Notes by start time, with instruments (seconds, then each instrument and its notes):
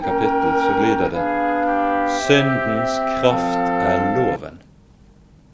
0.00 bassoon A#3, clarinet C#4, oboe A#4, flute G5
1.12 bassoon B3, clarinet D4, oboe G#4, flute F5
1.66 oboe G4
2.19 clarinet C4, bassoon C4, flute E5
3.29 bassoon F3, oboe A4, flute F5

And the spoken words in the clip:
kapittel så lyder det Syndens kraft er loven.